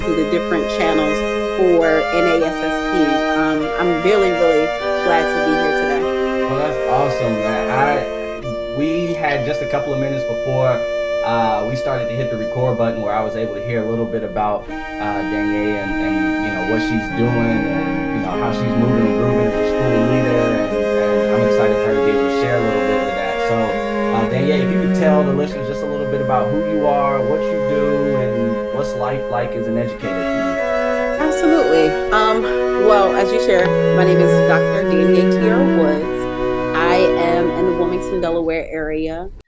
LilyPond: <<
  \new Staff \with { instrumentName = "violin" } { \time 4/4 \tempo 4 = 50 dis''4. f''8 g''4 f''4 | g''4 dis''2 d''4~ | d''1~ | d''16 g''2. dis''8.~ |
dis''2~ dis''16 f''4.~ f''16~ | f''16 dis''2.~ dis''8.~ | dis''4 e''4 fis''8. e''16 dis''4 | cis''2 b'2 | }
  \new Staff \with { instrumentName = "violin" } { \time 4/4 c''4. d''8 dis''4 d''4~ | d''4 c''2 ais'4~ | ais'1~ | ais'2.~ ais'16 gis'8.~ |
gis'4~ gis'16 c''4 cis''4.~ cis''16~ | cis''4~ cis''16 c''2~ c''8.~ | c''4 cis''2 b'4~ | b'4 ais'4 fis'2 | }
  \new Staff \with { instrumentName = "viola" } { \time 4/4 gis'2 ais'2 | g'2 f'2~ | f'1~ | f'16 dis'2 cis'4 c'8.~ |
c'16 dis'4 gis'2 ais'8.~ | ais'4~ ais'16 gis'2~ gis'8.~ | gis'2 fis'2 | gis'4 fis'8 e'8 dis'2 | }
  \new Staff \with { instrumentName = "cello" } { \time 4/4 gis2 dis'4 ais4 | b4 c'8 ais8 a4 ais4~ | ais1~ | ais16 dis'2 dis4 gis8.~ |
gis16 c'4 gis4 cis'8 c'8 ais8 gis16~ | gis16 fis4 gis2~ gis8.~ | gis4 cis'8 b8 ais4 b4 | e4 fis4 b,2 | }
>>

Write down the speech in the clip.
through the different channels for NASSP. Um, I'm really, really glad to be here today. Well, that's awesome, man. I we had just a couple of minutes before uh, we started to hit the record button where I was able to hear a little bit about uh, Danye and and you know what she's doing and you know how she's moving and grooving as a school leader and and I'm excited for her to be able to share a little bit of that. So uh, Danye, if you could tell the listeners just a little bit about who you are, what you do, and what's life like as an educator for you. Absolutely. Um, well, as you shared, my name is Dr. Danye Tierra Woods. I am in the Wilmington, Delaware area.